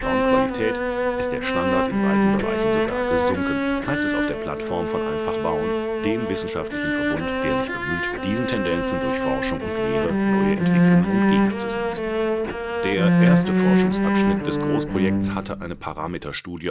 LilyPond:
\new Staff \with { instrumentName = "cello" } { \time 4/4 \tempo 4 = 125 c'4 b2 c'4 | g4 a4 b4 cis'4 | d'4 a2.~ | a2 d'4 c'4 |
f'4 c'2. | a4 g4 f4 g4 | ais4 a4 ais4 f4 | fis4 g4 d4 g,4 | }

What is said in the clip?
Raumqualität ist der Standard in weiten Bereichen sogar gesunken, heißt es auf der Plattform von Einfach Bauen, dem wissenschaftlichen Verbund, der sich bemüht, diesen Tendenzen durch Forschung und Lehre neue Entwicklungen entgegenzusetzen der erste Forschungsabschnitt des Großprojekts hatte eine Parameterstudie